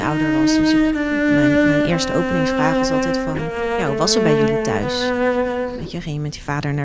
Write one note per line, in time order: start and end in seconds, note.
0.00 0.94 D#4
0.94 1.89 D4
1.89 3.34 C4
3.37 3.85 A#3
3.85 4.81 A3
4.81 5.78 B3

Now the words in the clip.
ouder was. Dus ik, mijn, mijn eerste openingsvraag was altijd van, ja, hoe was het bij jullie thuis? Weet je, ging je met je vader naar